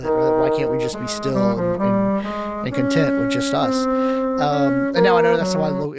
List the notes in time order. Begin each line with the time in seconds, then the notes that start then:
0.02 D#3
0.92 G#3
1.33 G3
1.56 F3
1.78 G3
2.22 G#3
2.70 C#4
3.59 C4
4.48 C#4
4.95 A#3
5.38 F#3